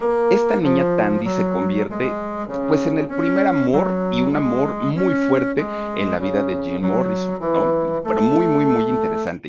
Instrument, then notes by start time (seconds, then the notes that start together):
bassoon
0.00 A#3
0.63 F3
1.23 F#3
1.90 G#3
2.47 C#3
3.08 C#4
3.72 F#3
4.31 G#3
4.94 C#4
5.56 G#3
6.18 C#3
6.81 F#3
7.39 E3
8.04 A3